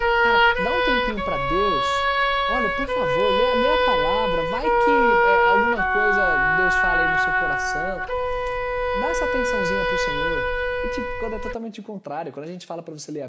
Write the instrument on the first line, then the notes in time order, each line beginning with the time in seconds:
oboe
0.00 A#4
0.55 B4
1.16 C#5
2.87 B4
4.63 A#4
5.76 F#4
8.08 B4